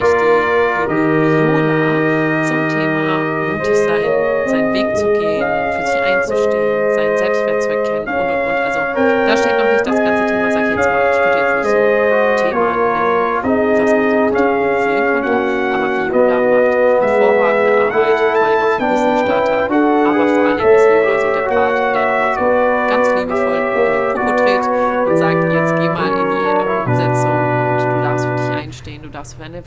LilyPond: <<
  \new Staff \with { instrumentName = "trumpet" } { \time 4/4 \tempo 4 = 67 d''4 dis''2.~ | dis''2 f''4 dis''4~ | dis''4 f''4 g''4 gis''4 | f''4 dis''4 cis''4 dis''4 |
f''4 fis''4 dis''4 e''4 | fis''8 a''8 g''4 fis''4 e''4 | fis''8 e''8 d''4 e''4 d''8 cis''8 | d''4 cis''4 b'2 | }
  \new Staff \with { instrumentName = "horn" } { \time 4/4 ais'1 | c''8 cis''8 dis''4. cis''8 c''4~ | c''4 cis''2 dis''4 | cis''4 c''4 ais'4 gis'4~ |
gis'4 fis'2 gis'4 | a'4 b'4 a'8 b'8 cis''4~ | cis''4 b'4 cis''4 b'4~ | b'4 ais'4 fis'2 | }
  \new Staff \with { instrumentName = "trombone" } { \time 4/4 f'4 g'2. | gis'1~ | gis'2 ais'4 gis'4~ | gis'4. fis'8 f'4 dis'4 |
cis'2 b2 | e'4 d'8 e'8 fis'8 gis'8 a'8 g'8 | fis'2 g'4 fis'4 | g'8 e'8 cis'8 d'16 e'16 d'2 | }
  \new Staff \with { instrumentName = "tuba" } { \time 4/4 ais4 dis2. | gis8 ais8 c'8 gis8 cis'4 gis4~ | gis4 cis'4 c'8 ais8 c'4 | cis'4 gis4 ais4 c'4 |
cis'4 ais4 b4 gis4 | a4 b8 cis'8 d'4 a4 | ais4 b4. ais8 b4 | e4 fis4 b,2 | }
>>